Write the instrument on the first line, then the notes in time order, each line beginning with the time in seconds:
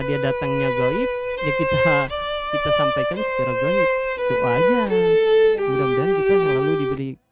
violin
0.00 B4
1.37 C5
2.09 D5
3.16 C5
4.17 B4
4.89 A4
5.58 G4